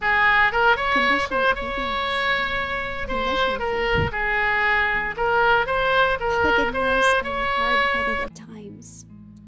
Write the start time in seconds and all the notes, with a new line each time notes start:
0.01 G#4
0.52 A#4
0.76 C#5
1.30 C5
1.55 C#5
3.08 C5
3.59 A#4
4.11 G#4
5.17 A#4
5.66 C5
6.20 A#4
6.73 C5
7.23 C#5